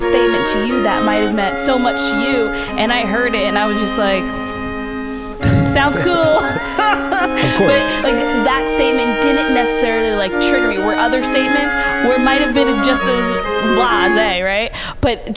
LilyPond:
<<
  \new Staff \with { instrumentName = "oboe" } { \time 4/4 \tempo 4 = 134 cis''4. dis''4 fis''8 f''4~ | f''2 dis''2~ | dis''1 | f''1 |
gis''2 f''4 g''4~ | g''2. f''4 | fis''4 gis''4 f''8 fis''8 gis''4 | fis''8 f''8 dis''2 cis''4 | }
  \new Staff \with { instrumentName = "oboe" } { \time 4/4 ais'2 gis'2~ | gis'1~ | gis'1~ | gis'1~ |
gis'4 c''4 ais'2~ | ais'1~ | ais'4 gis'2. | cis''2 c''4 gis'4 | }
  \new Staff \with { instrumentName = "viola" } { \time 4/4 f'4 fis'8 f'8 dis'4 cis'4~ | cis'2 c'2~ | c'1 | cis'1 |
dis'2 d'4 dis'4~ | dis'2. f'4 | dis'2 cis'4 dis'4 | cis'4 ais'4 gis'8 fis'8 f'4 | }
  \new Staff \with { instrumentName = "bassoon" } { \time 4/4 ais4 dis'8 cis'8 c'4 cis'4 | cis2 gis2~ | gis1 | cis'4 cis2 cis'4 |
c'4 gis4 ais4 dis4~ | dis2. d'4 | dis'4 c'4 cis'4 c'4 | ais8 gis8 fis4 gis4 cis4 | }
>>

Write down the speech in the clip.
statement to you that might have meant so much to you and I heard it and I was just like sounds cool. of course. But like that statement didn't necessarily like trigger me. Where other statements where might have been just as blase, right? But